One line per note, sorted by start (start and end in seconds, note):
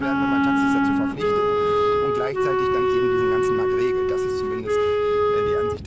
0.00 1.15 C#4
1.17 2.32 G#4
2.32 4.63 F#4
4.63 5.77 G#4